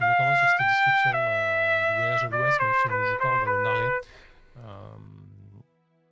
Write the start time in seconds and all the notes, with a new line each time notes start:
0.00 F5
0.58 G5
1.13 E5
2.31 D5
2.59 C5
2.90 B4
3.19 C5
3.46 B4